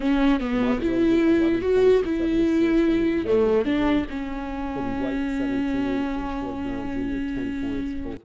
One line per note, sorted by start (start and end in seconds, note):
0.00 0.40 C#4
0.40 0.81 B3
0.81 1.61 E4
1.61 2.02 F#4
2.04 3.25 E4
3.25 3.65 A3
3.65 4.06 D4
4.09 8.17 C#4